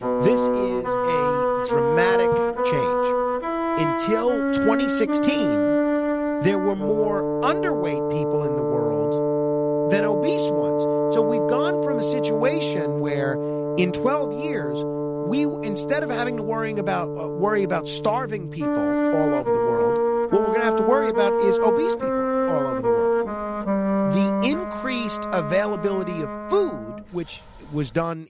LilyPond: \new Staff \with { instrumentName = "bassoon" } { \time 4/4 \tempo 4 = 71 b,4 b4 ais4 b4 | e'4 cis'4 d'2 | d1~ | d1~ |
d1~ | d2 d'4 ais4 | a4 ais4 c'4 ais8 gis8 | g4 gis2. | }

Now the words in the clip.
This is a dramatic change. Until 2016, there were more underweight people in the world than obese ones. So we've gone from a situation where in 12 years, we instead of having to worrying about uh, worry about starving people all over the world, what we're going to have to worry about is obese people all over the world. The increased availability of food, which was done